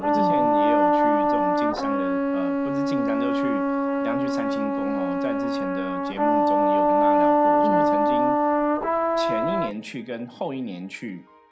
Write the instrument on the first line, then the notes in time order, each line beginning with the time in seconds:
trombone
0.00 D4
1.77 C#4
6.16 D4
8.83 E4